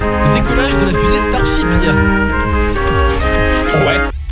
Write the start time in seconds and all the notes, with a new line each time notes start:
0.00 G#3 C4 D#4 G#4
0.44 C#3 C#4 F4
0.69 G4 A#4
0.89 G#3 D#4 G#4 C5
1.37 D#3 G4 A#4
1.60 F3 G#4
1.81 G3 A#4
2.31 G#3 C5
2.51 G#4
2.74 A#3 C#4 G4 C#5
3.18 C4 D#4 G#4 D#5
3.64 C#4 F5
3.71 C#4
3.90 D#4